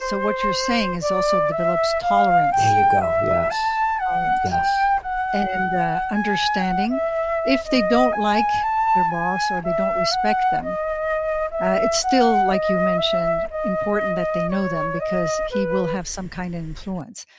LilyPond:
\new Staff \with { instrumentName = "flute" } { \time 4/4 \tempo 4 = 120 c''2 d''4 e''4 | f''4 g''4 e''4 a''4 | fis''4 g''4 fis''2~ | fis''16 gis''4 fis''8 e''4. dis''8.~ |
dis''16 gis''4 a''4 gis''4 e''8.~ | e''16 fis''4 dis''4.~ dis''16 e''4 | fis''4 dis''4 e''4 dis''4~ | dis''4 cis''4 dis''4 b'4 | }